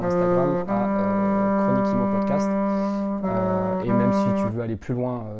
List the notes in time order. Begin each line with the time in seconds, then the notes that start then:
0.00 F3
0.66 G3
3.21 F#3
3.86 G3